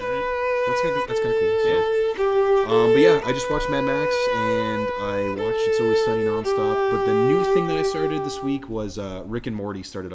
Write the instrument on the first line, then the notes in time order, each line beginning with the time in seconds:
violin
0.00 B4
1.08 A4
2.17 G4
2.69 A4
3.22 B4
5.38 A4
6.43 G4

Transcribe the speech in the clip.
All right. That's kind of that's kind of cool. So. Yeah. Um, but yeah, I just watched Mad Max and I watched It's Always Sunny nonstop. But the new thing that I started this week was uh, Rick and Morty started